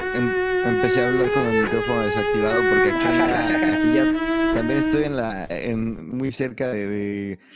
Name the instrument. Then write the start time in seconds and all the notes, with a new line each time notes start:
cello
0.00 F#4
1.24 G#4
1.44 A4
1.67 G#4
2.50 F#4
2.88 E4
3.33 D#4
4.14 E4
4.59 D#4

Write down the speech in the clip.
Em, empecé a hablar con el micrófono desactivado porque aquí, aquí ya también estoy en la en, muy cerca de,